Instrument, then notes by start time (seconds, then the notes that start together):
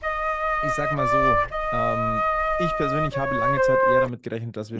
flute
0.02 D#5
0.96 D5
1.50 D#5
3.12 C#5
3.57 C5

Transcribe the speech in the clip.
Ich sag mal so, ähm, ich persönlich habe lange Zeit eher damit gerechnet, dass wir